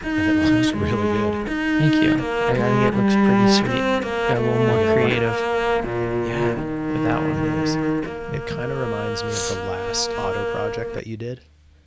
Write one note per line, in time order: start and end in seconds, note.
0.03 0.73 D#4
0.73 1.46 G#3
1.47 2.19 D#4
2.19 2.55 A#3
2.56 2.92 G#3
2.92 3.66 G3
3.67 4.02 C4
4.02 4.36 A#3
4.36 5.09 A3
5.14 5.83 A#3
5.83 6.56 A#2
6.56 8.03 D#3
8.05 10.98 A#3